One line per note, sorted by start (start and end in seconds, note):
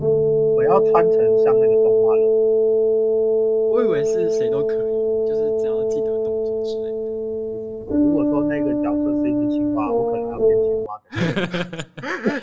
0.00 7.87 A3
7.90 9.86 D4
9.86 10.35 A#3
10.38 10.86 A3